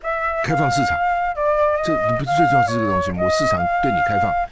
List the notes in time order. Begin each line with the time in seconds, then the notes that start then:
0.02 E5
0.48 F5
1.35 D5
1.76 D#5
2.26 F5
2.67 C#5
3.16 D#5
3.57 F5